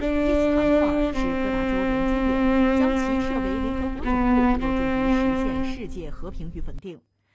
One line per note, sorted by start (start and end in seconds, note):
0.00 1.13 D4
1.13 4.02 C4
4.04 4.59 B3
4.59 5.75 C4